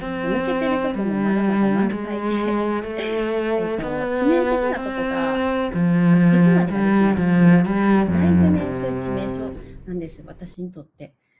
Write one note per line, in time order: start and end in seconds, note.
0.00 0.94 C4
0.94 1.90 G3
1.92 2.83 G#3
2.83 3.78 A3
3.82 4.76 B3
4.76 5.71 C4
5.73 6.68 F3
6.69 7.16 G3
7.17 7.65 F3
7.65 8.08 G3
8.08 8.55 F2
8.59 9.55 C3